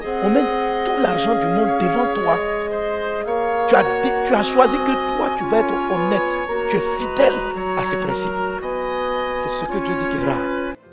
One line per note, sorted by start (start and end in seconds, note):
0.00 1.10 C4
0.00 3.75 G#4
0.00 1.61 D#5
0.00 1.08 F#5
1.08 2.17 C#4
1.08 2.15 F5
1.66 2.70 C#5
2.18 3.25 G#3
2.18 3.24 D#5
2.70 3.24 C5
3.24 4.32 A#3
3.24 4.33 C#5
3.24 3.78 F5
3.80 5.39 F#4
3.80 4.32 F#5
4.32 5.38 C4
4.32 5.38 D#5
4.32 6.46 G#5
5.38 5.92 C#4
5.38 6.46 F4
5.38 6.99 C#5
5.94 6.46 B3
6.46 6.98 A#3
6.46 9.66 F#4
6.46 8.61 A#5
6.98 7.52 G#3
6.98 7.54 B4
7.54 8.60 F#3
7.54 8.08 C#5
8.08 8.61 A#4
8.60 9.67 B3
8.60 9.68 D#5
8.60 10.75 G#5
9.66 10.74 C#4
9.66 10.73 F4
9.66 10.21 C#5
10.21 10.74 B4